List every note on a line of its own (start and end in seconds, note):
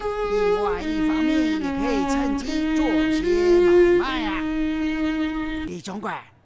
0.00 0.79 G#4
0.80 1.60 D#4
1.60 2.41 C#4
2.47 3.22 D#4
3.22 4.04 F4
4.06 5.68 D#4